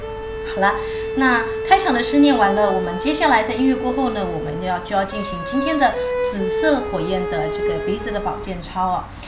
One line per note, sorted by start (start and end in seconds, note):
0.00 5.07 A4
5.09 5.93 C#5
5.93 6.35 B4
6.38 6.77 A4
6.77 8.46 G#4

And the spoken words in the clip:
好了，那开场的诗念完了，我们接下来在音乐过后呢，我们要就要进行今天的紫色火焰的这个鼻子的保健操哦。